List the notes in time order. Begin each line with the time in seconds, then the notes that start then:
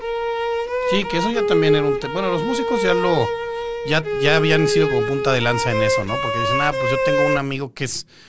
0.00 A#4
0.67 B4
1.03 A#4
1.33 G#4
2.01 A#4
4.03 G#4
5.39 A#4
5.69 C5
6.07 C#5
6.71 C5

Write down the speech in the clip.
Sí, que eso ya también era un... Bueno, los músicos ya lo ya, ya habían sido como punta de lanza en eso, ¿no? Porque dicen, ah, pues yo tengo un amigo que es